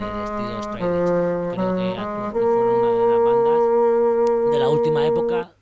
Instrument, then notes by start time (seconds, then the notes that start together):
bassoon
0.00 G#3
0.79 F3
1.56 F#3
1.95 G#3
2.32 A#3